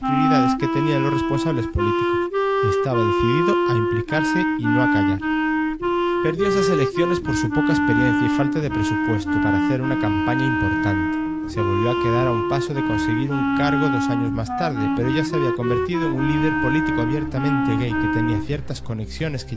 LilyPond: \new Staff \with { instrumentName = "clarinet" } { \time 4/4 \tempo 4 = 104 c'4 e'2 f'4 | g'4 f'2 dis'4 | d'4 dis'4 f'4 g'4 | f'8 dis'8 d'2 dis'4 |
d'4 dis'2. | f'2 dis'4 cis'4~ | cis'4 b8 cis'8 dis'8 f'8 fis'8 e'8 | dis'2 cis'4 dis'4 | }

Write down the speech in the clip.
prioridades que tenían los responsables políticos. Estaba decidido a implicarse y no a callar. Perdió esas elecciones por su poca experiencia y falta de presupuesto para hacer una campaña importante. Se volvió a quedar a un paso de conseguir un cargo dos años más tarde, pero ya se había convertido en un líder político abiertamente gay que tenía ciertas conexiones que